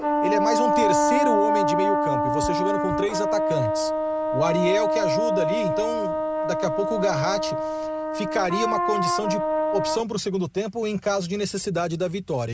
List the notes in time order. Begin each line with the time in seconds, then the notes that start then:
0.00 D4
3.10 D#4
8.49 F4
9.22 D#4